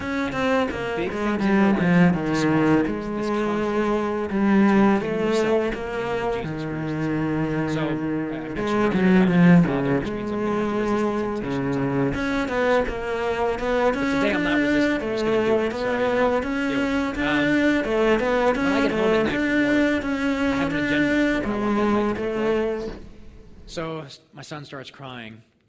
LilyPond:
\new Staff \with { instrumentName = "cello" } { \time 4/4 \tempo 4 = 84 cis'8 c'8 ais8 gis8 g8 f8 dis4 | gis2 g4 a4 | ais4 dis2. | gis8 fis8 f8 cis8 gis2 |
cis4 cis'8 b8 ais4 b8 cis'8 | d'4 a4 b4 cis'4 | d'4 a8 b8 cis'8 a8 d'4 | cis'4 d'4 gis4 a4 | }